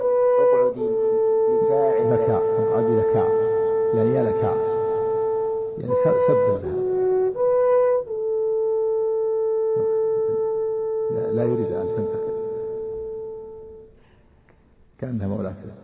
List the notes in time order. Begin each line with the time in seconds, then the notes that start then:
0.00 B4
0.77 A4
5.87 B4
6.62 F#4
7.34 B4
8.07 A4